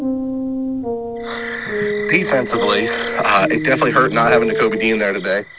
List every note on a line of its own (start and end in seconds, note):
0.00 0.83 C4
0.83 1.67 A#3
1.67 2.52 G#3
2.53 3.36 A#3
3.36 4.21 D#3
4.24 5.05 A3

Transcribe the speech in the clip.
Defensively, uh, it definitely hurt not having Kobe Dean there today.